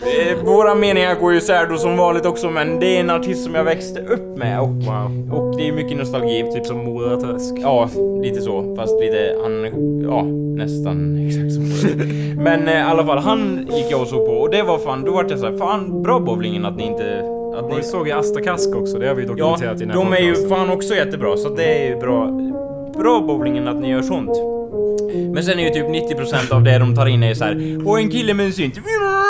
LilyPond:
\new Staff \with { instrumentName = "tuba" } { \time 4/4 \tempo 4 = 68 b8 a8 gis4 ais4 b4 | fis4 b,4 b4 ais4 | b4 g4 a4 d4~ | d2 d'4 c'8 ais8 |
a4 g4 f4 ais4~ | ais8 gis8 g4 f4 g4 | gis8 ais8 c'8 cis'8 dis'8 d'8 c'8 ais8 | gis8 f8 ais4 ais,4 dis4 | }